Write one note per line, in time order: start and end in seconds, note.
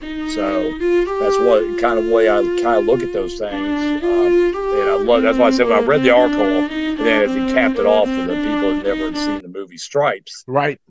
0.01 0.80 D#4
0.80 1.05 F4
1.05 1.56 G4
1.56 3.44 F4
3.51 4.01 D4
4.01 4.53 F4
4.53 5.06 G4
5.11 5.61 C4
5.61 5.88 A#3
5.92 6.16 C4
6.16 6.69 D4
6.69 6.96 D#4
6.97 7.23 D4
7.24 7.75 C4
7.75 8.02 A#3
8.03 8.29 C4
8.29 8.82 D4
8.87 9.12 D#4
9.12 9.39 D4